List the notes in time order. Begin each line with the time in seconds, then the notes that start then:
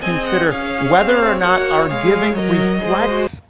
0.00 C4 G#4 D#5 G#5
0.25 F#5
0.49 C#4 C#5 F5
0.95 C4
1.38 A#3 F#4 F#5
1.88 G#3 G#4 F5
2.33 F#3 A#4 D#5
2.79 G#3 G#4 C5
3.08 F#4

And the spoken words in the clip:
consider whether or not our giving reflects